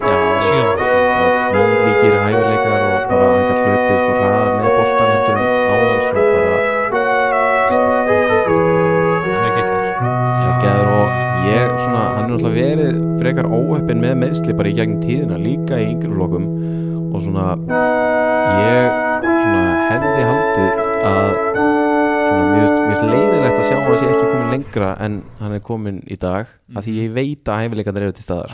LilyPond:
<<
  \new Staff \with { instrumentName = "trumpet" } { \time 4/4 \tempo 4 = 78 cis''4 dis''4 f''4 fis''4 | dis''2 cis''4 dis''4 | e''4 fis''8 e''8 dis''4 cis''4~ | cis''4 dis''2. |
e''1~ | e''2. fis''4~ | fis''4 gis''4 a''4 e''4 | fis''2 e''2 | }
  \new Staff \with { instrumentName = "horn" } { \time 4/4 gis'8 ais'8 b'2 cis''4 | b'2 cis''4 b'4~ | b'4 cis''4. b'4. | ais'4 b'2.~ |
b'1~ | b'1~ | b'2 a'2~ | a'2 b'4 a'4 | }
  \new Staff \with { instrumentName = "trombone" } { \time 4/4 e'4 fis'4 gis'4 fis'4~ | fis'1 | gis'4 fis'4. gis'16 a'16 gis'4 | fis'1 |
gis'1~ | gis'2. dis'4~ | dis'4 e'2. | d'2. cis'4 | }
  \new Staff \with { instrumentName = "tuba" } { \time 4/4 cis'4 b4 ais8 gis8 ais4 | b2 ais4 b8 ais8 | gis4 ais4 b4 e4 | fis4 b,2 b4 |
e1~ | e2. b4~ | b4 e'4 cis'2 | d'2 gis4 a4 | }
>>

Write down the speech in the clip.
já, sjö ára skilur bara því líkir hæfileikar og bara hann gætt hlaupið sko hraðar með boltan heldur en ánans og bara stefnubreitingar hann, er geggjaður. Geggjaður og ég svona, hann er náttúrulega verið frekar óheppin með meðsli bara í gegnum tíðina líka í yngri flokkum og svona ég svona hefði haldið að svona mér finnst- leiðilegt að sjá að hann sé ekki komin lengra en hann er komin í dag af því ég veit að hæfileikarnir eru til staðar.